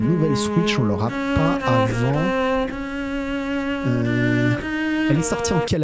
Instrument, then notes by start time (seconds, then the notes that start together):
cello
0.00 G#3
1.09 C#4
1.60 C4
1.92 A#3
2.14 C4
2.70 C#4
4.05 D4
4.61 D#4
5.15 A#3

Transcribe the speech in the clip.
nouvelle Switch, on l'aura pas avant. Euh, elle est sortie en quelle